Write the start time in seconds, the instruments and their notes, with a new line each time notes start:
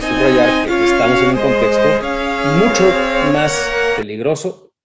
0.00 cello C4, viola D#4, violin D#5 G#5
0.66 cello C#4, viola F4, violin C#5 F5
1.00 viola F#4
1.33 cello G#3, viola G#4, violin C5 D#5
2.00 cello C#4, violin C#5 F5
2.72 cello C4
3.33 cello A#3, viola A#4, violin F#5